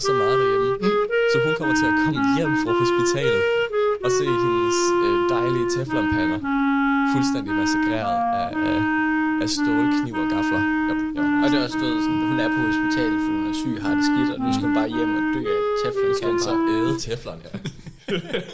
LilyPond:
\new Staff \with { instrumentName = "clarinet" } { \time 4/4 \tempo 4 = 113 g'4. gis'8 ais'4 dis'4 | cis'8 dis'8 f'4 ais'4 gis'8 fis'8 | f'2. dis'4 | cis'2 dis'4 ais4 |
dis'2 d'4 dis'4~ | dis'4 d'4 dis'2~ | dis'2 d'4 c'8 d'8 | dis'4 gis'4 g'8 f'8 e'4 | }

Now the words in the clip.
så meget derhjemme. Mm. Så hun kommer til at komme hjem fra hospitalet og se hendes øh, dejlige teflonpander fuldstændig massakreret af, af, af stålkniv og gafler. Jo, jo, og det er også stået sådan, hun er på hospitalet, fordi hun er syg, har det skidt, og nu skal mm. hun bare hjem og dø af teflon Nu skal hun bare æde teflon, ja.